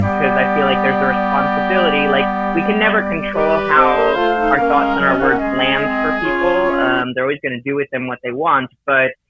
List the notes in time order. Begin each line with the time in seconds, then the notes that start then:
0.00 G3 B3 G4 D5
3.32 G4 B4
3.73 C4 C5 D#5
3.95 A#3
4.14 A3 F4 F5
4.37 D#4
4.54 A#3 C#4 A#4
4.76 G#3
4.97 F#3 D#5
5.18 D#3 F#4 F5
5.27 F#5
5.37 G#3 G#4 D#5
5.80 C4
6.20 C#3 F4 C#5
6.63 C#4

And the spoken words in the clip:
Like, because I feel like there's a responsibility. Like, we can never control how our thoughts and our words land for people. Um, they're always going to do with them what they want, but